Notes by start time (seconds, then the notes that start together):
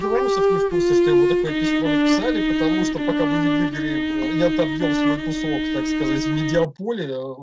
0.00 G4
0.70 F4
1.47 D#4
1.84 D4
2.20 D#4
2.98 D4
3.72 D#4
4.79 D4
5.17 D#4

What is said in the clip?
белорусов не в курсе, что ему такое письмо написали, потому что пока мы не выиграем и отобьем свой кусок, так сказать, в медиаполе,